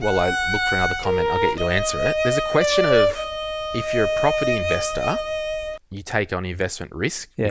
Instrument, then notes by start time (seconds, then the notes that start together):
violin
0.00 F#5
1.04 A#4
1.57 D#5
2.60 D5
3.14 D#5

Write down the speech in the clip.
While I look for another comment, I'll get you to answer it. There's a question of if you're a property investor, you take on investment risk Yes.